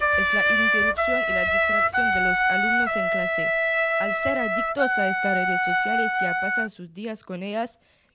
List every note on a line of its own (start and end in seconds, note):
0.00 0.95 D5
0.96 1.91 E5
1.93 2.86 F#5
2.86 4.76 E5
4.77 6.68 F#5